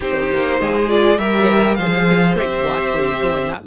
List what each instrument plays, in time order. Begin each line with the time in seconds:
0.00 cello C4, viola D#4, violin G4 C5
0.30 cello A#3
0.60 cello G#3, violin G#4
0.87 viola F4, violin D5
1.18 cello G3, viola G4, violin A#4 E5
1.75 cello F3, viola G#4, violin C5 F5
2.37 cello C4, viola G4, violin E5